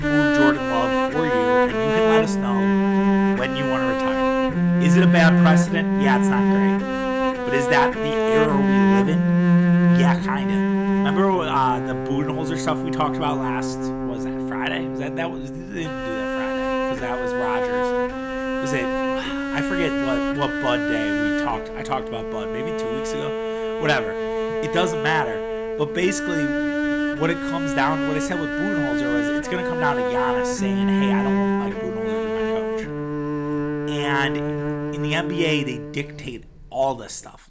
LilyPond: \new Staff \with { instrumentName = "cello" } { \time 4/4 \tempo 4 = 53 d'8 c'8 b8 a8 g4 c'4 | f4 g4 c'8 b8 a8 g8 | f4 g4 c2~ | c2 c'4 b4 |
c'4 cis'4 d'4 a4~ | a2. d'4 | cis'4 d'4 b4 g4 | a4 d2. | }